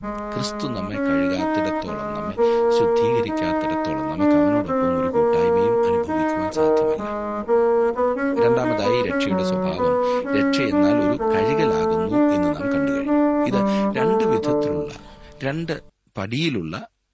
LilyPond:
\new Staff \with { instrumentName = "bassoon" } { \time 4/4 \tempo 4 = 129 gis2 cis'4 dis'4 | gis4 ais2 dis'4~ | dis'4 d'4 c'4 ais4~ | ais4 dis'4 dis4 gis4 |
ais4 b8 cis'8 ais8 dis'8 b8 cis'8 | fis4 b4 cis'4 d'4 | a2 d'4 cis'4 | d'4 g4 a4 d4 | }